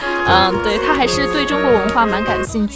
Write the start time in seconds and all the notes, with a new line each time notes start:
0.00 C#4 F4 G#4 C#5
0.25 C4
0.47 A#3 A#4
0.72 F#4 C5
1.00 F3 G#4 C#5
1.46 F#3 A#4 D#5
1.98 G#3 G#4 C5
2.23 F#4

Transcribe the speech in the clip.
嗯，对 他还是对中国文化蛮感兴趣。